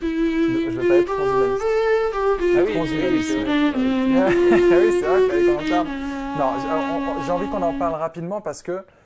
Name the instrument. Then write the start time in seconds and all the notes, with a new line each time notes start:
viola
0.01 E4
0.80 F4
1.06 G4
1.60 A4
2.12 G4
2.39 F4
2.69 D#4
3.46 D4
3.73 C4
4.24 F4
5.03 F#4
5.30 F4
5.59 D#4
5.84 C#4